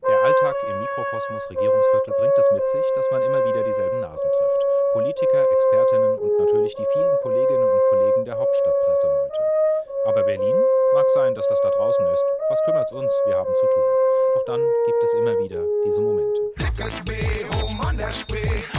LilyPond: \new Staff \with { instrumentName = "horn" } { \time 4/4 \tempo 4 = 116 c''4 cis''2 c''4 | cis''4 c''2. | cis''2 c''2 | gis'4 cis''4 c''2 |
cis''2 dis''4 cis''4 | c''2 cis''2 | dis''4 cis''4 c''2 | ais'2 gis'2 | }